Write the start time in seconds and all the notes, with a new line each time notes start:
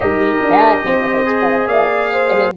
0.00 D#4 G4 A#4 D#5
0.42 D4
0.85 C4 C5
1.25 G#4
1.67 A#3 D5 F5
2.12 C5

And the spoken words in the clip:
and the bad neighborhoods, quote unquote. And in